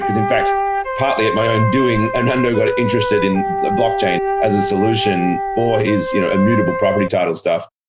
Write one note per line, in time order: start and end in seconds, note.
0.00 0.83 G4
0.84 2.51 C5
2.52 3.34 B4
3.34 5.84 G4
5.85 7.08 C5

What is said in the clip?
Because in fact, partly at my own doing, Hernando got interested in blockchain as a solution for his, you know, immutable property title stuff.